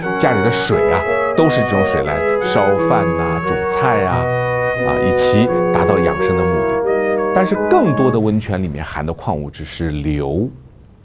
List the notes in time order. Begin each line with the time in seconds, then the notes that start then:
0.00 F#3 C#4 A#4 F#5
0.70 G#3 G#4 B4 E5
1.04 A#3 C#5
1.34 B3 F#4 D#5
1.71 A#3 C#5
2.04 G#3 G#4 B4 E5
2.40 F#3 F#5
2.75 E3 C#5
3.42 F#3 F#4 A#4
4.10 B2 B4 D#5
4.76 B3 F#4
5.47 F3 G#4 C#5
6.15 F#3 A#3 F#4
6.49 E4
6.82 G3 D#4 D#5
7.17 C#5
7.50 G#3 B4
7.84 C#5